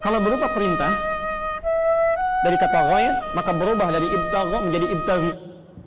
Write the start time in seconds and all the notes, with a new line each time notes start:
0.00 D#5
1.63 E5
2.16 F#5
3.20 D#5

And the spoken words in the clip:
Kalau berupa perintah, dari kata ghaya maka berubah dari ibtagha menjadi ibtaghi